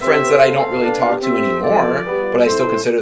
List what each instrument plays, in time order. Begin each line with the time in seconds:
0.00 tuba C4, trombone C4, horn G4, trumpet E5
0.22 tuba B3
0.40 tuba A3, horn A4, trumpet F5
0.82 tuba B3, trombone D4
1.05 horn G4
1.20 tuba C4, trombone C4, trumpet E5
1.62 tuba F3, horn A4, trumpet D5
2.04 tuba G3, trombone B3, horn G4
2.22 horn F4
2.42 trombone C4, horn E4, trumpet C5
2.49 tuba A3